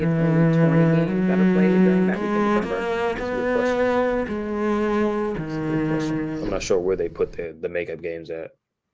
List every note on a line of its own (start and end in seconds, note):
0.00 1.07 E3
1.07 2.14 F#3
2.15 2.62 G#3
2.62 3.16 A#3
3.19 4.26 B3
4.28 5.35 G#3
5.38 6.45 D#3